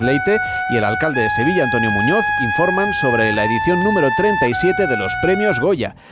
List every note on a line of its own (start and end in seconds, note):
0.00 1.13 F#5
1.13 3.35 G#5
3.35 4.48 A5
4.51 5.64 F#5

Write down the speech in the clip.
Leite, y el alcalde de Sevilla, Antonio Muñoz, informan sobre la edición número 37 de los Premios Goya,